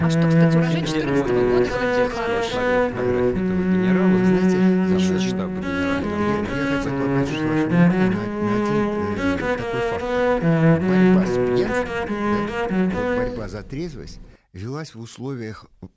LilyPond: \new Staff \with { instrumentName = "cello" } { \time 4/4 \tempo 4 = 144 e2 dis8 cis8 b,4 | b4 ais4 b4 b,4 | fis1~ | fis4. cis'4 gis4 cis'8~ |
cis'8 cis4 dis4 f8 fis8 gis8~ | gis2 cis'8 b8 ais4 | b4 e4 fis4 b,4 | b8 ais8 gis4 ais8 fis8 b4 | }